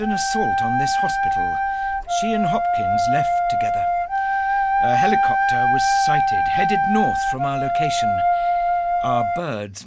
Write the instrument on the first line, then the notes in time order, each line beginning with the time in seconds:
flute
0.00 G5
2.06 F5
4.06 G5
7.37 F5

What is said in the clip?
an assault on this hospital. She and Hopkins left together. A helicopter was sighted, headed north from our location. Our birds